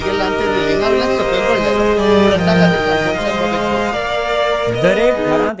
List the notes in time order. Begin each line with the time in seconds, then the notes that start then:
0.00 D#4 G4 A#4 D#5
0.43 D4
0.79 C4 C5
1.19 A#3
1.57 G#3 G#4
1.96 G3 D5
2.34 F3 A#4 D#5 G5
2.77 D#3
3.13 G#3 C5 F5
3.92 A#3 A#4 D5
4.73 B3 D#5
5.13 D#4 G#4